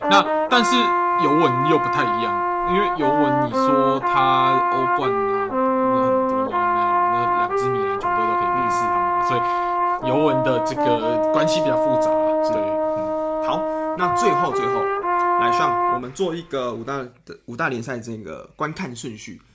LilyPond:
\new Staff \with { instrumentName = "trombone" } { \time 4/4 \tempo 4 = 120 d'8 dis'8 f'2.~ | f'2 d'4 c'4 | f'2 g'4 c'4~ | c'4 f'2 g'4 |
f'1 | dis'4. d'8 dis'2~ | dis'1 | f'4 g'4 f'2 | }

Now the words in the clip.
那但是尤文又不太一样，因为尤文你说他欧冠啊很多吗？没有，那两支米兰球队都可以鄙视他们啊，嗯、所以。尤文的这个关系比较复杂，啊，是对，嗯，好，那最后最后来上，我们做一个五大的五大联赛这个观看顺序。